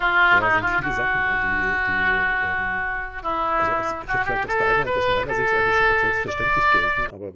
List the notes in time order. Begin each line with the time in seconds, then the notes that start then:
0.00 F4
0.41 D#4
0.61 F4
0.81 F#4
3.22 E4
4.07 F#4
4.25 G4
4.47 A4
4.85 B4
5.28 A4
6.27 D5